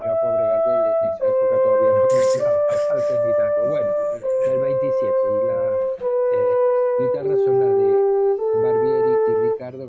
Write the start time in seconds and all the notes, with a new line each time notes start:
0.00 E5
1.20 C5
2.39 D5
4.22 C5
6.00 B4
7.20 G4
8.38 A4